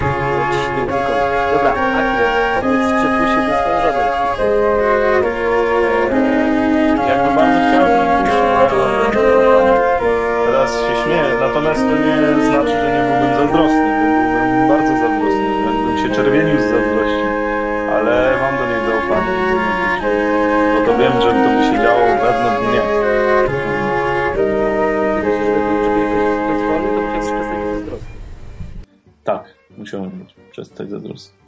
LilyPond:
<<
  \new Staff \with { instrumentName = "flute" } { \time 4/4 \tempo 4 = 69 cis''4 f''4 g''4 gis''4 | f''4 dis''4 cis''4 dis''4 | f''2 dis''4 f''8 d''8~ | d''4. dis''4 f''4 g''8~ |
g''4. ais''4 gis''4.~ | gis''2 ais''4 gis''4 | fis''4 f''4 dis''4 cis''4 | dis''4 c''2. | }
  \new Staff \with { instrumentName = "flute" } { \time 4/4 gis'4 cis''2 dis''4~ | dis''8 cis''8 c''4 ais'4 gis'4~ | gis'4 cis''4. c''4 ais'8~ | ais'2 a'8 ais'4.~ |
ais'2~ ais'8 c''4.~ | c''4 cis''2 c''4 | ais'4 gis'8 cis''4 c''8 gis'4 | ais'4 gis'2. | }
  \new Staff \with { instrumentName = "cello" } { \time 4/4 f'4 gis'4 ais'4 gis'4~ | gis'4. fis'8 f'4 dis'4 | cis'8 dis'8 cis'8 c'8 ais8 c'8. f'8.~ | f'4. dis'4 d'4 dis'8~ |
dis'1~ | dis'4 f'4 fis'8 f'8 dis'4 | cis'8 dis'8 f'16 fis'16 gis'4 fis'8 f'4 | dis'1 | }
  \new Staff \with { instrumentName = "tuba" } { \time 4/4 cis4 cis'4 c'8 ais8 c'4 | cis'4 gis4 ais4 c'4 | cis'8 c'8 ais8 gis8 g8 a4 ais8~ | ais4. c'4 ais4 dis'8~ |
dis'4. g4 gis4.~ | gis4 cis'4 fis4 gis4 | ais8 c'8 cis'4 gis4 cis4 | g4 gis2. | }
>>